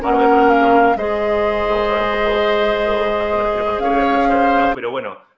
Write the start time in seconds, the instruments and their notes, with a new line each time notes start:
0.00 bassoon A#3, clarinet C#4, oboe A#4, flute F#5
0.49 flute F5
0.95 bassoon G#3, clarinet G#4, oboe C5, flute D#5
3.78 bassoon C#4, oboe C#5, flute F5
4.28 oboe C5